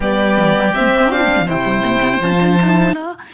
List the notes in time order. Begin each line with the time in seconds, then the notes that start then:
0.00 G3 B3 G4 D5
0.73 C4 E5
1.10 D4 F5
1.45 C3 E4 C5 G5
2.19 F3 F4 A5
2.60 E4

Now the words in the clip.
Saha patuko mugi ngapunten kalepatan kawula,